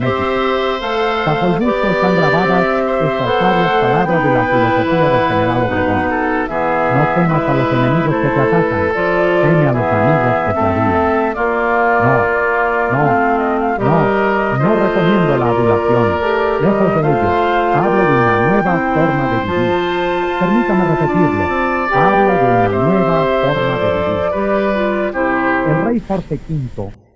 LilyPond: <<
  \new Staff \with { instrumentName = "flute" } { \time 4/4 \tempo 4 = 74 e''4 f''4 d''4 e''4 | fis''4 g''4 fis''2 | e''2 c''8 b'8 d''4 | e''2 d''2 |
f''8 dis''16 f''16 dis''2 d''4~ | d''8 dis''8 f''4 g''2 | a''2. g''8 f''8 | e''4 d''2 c''4 | }
  \new Staff \with { instrumentName = "oboe" } { \time 4/4 c''2 d''4. c''8~ | c''4 b'2~ b'8 a'8 | gis'4 b'4 a'2 | gis'4 a'4 f'2~ |
f'4 ais'4 c''4 ais'4~ | ais'4 c''4 d''4 c''4~ | c''2 d''2 | c''2 b'4 g'4 | }
  \new Staff \with { instrumentName = "clarinet" } { \time 4/4 g'4 a'4 g'2 | a'4 dis'8 e'4. dis'4 | b4 e'2 f'4 | b4 c'4 ais2 |
c'4 g'4 f'2 | g'4 f'2 e'4 | f'2. g'4~ | g'4 a'4 g'8 f'8 e'4 | }
  \new Staff \with { instrumentName = "bassoon" } { \time 4/4 c'4 a4 b4 c'4 | b8 a8 b4 e4 b,4 | e4 gis4 a4 f4 | e4 a4 ais2 |
a4 g4 a4 ais4 | a8 g8 a4 ais4 c'4 | f4 f'8 e'8 d'8 c'8 b4 | c'4 f4 g4 c4 | }
>>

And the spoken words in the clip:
México. Bajo el busto están grabadas estas sabias palabras de la filosofía del general Obregón. No temas a los enemigos que te atacan, teme a los amigos que te adulan. No, no, no, no recomiendo la adulación. Lejos de ello, hablo de una nueva forma de vivir. Permítame repetirlo, hablo de una nueva forma de vivir. El rey Jorge V